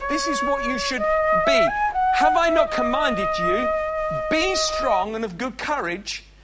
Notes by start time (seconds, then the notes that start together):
0.00 C#5
0.96 D#5
1.44 E5
1.67 G#5
1.92 F#5
2.42 E5
2.66 D#5